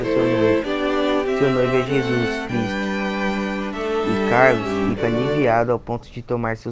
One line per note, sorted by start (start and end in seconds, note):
0.00 0.62 A3
0.00 0.64 E4
0.00 0.64 A4
0.00 0.64 C5
0.64 1.26 B3
0.64 1.24 D4
0.64 1.86 G4
0.64 1.26 D5
1.24 2.47 C4
1.24 1.87 C4
1.24 1.88 E5
1.86 2.50 A3
1.86 2.48 A4
1.86 2.48 F#5
2.48 3.73 G3
2.48 4.33 D4
2.48 3.73 B4
2.48 3.72 G5
3.72 4.03 A3
3.72 4.63 A4
3.72 4.95 E5
4.03 4.34 G3
4.33 4.65 A3
4.33 4.95 C#4
4.63 4.96 G2
4.63 4.94 G4
4.95 5.61 D3
4.95 5.57 A3
4.95 5.60 F#4
4.95 5.58 D5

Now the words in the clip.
é o seu noivo. Seu noivo é Jesus Cristo. E Carlos fica aliviado ao ponto de tomar seu